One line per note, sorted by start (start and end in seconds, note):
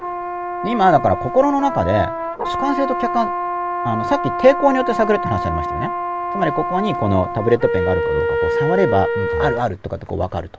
0.00 1.58 F4
1.58 2.38 E4
2.42 7.60 F4
7.60 9.60 A#4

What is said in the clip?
で今、だから心の中で、主観性と客観、あの、さっき抵抗によって探るって話ありましたよね。つまりここにこのタブレットペンがあるかどうか、こう触れば、うんあるあるとかってこう分かると。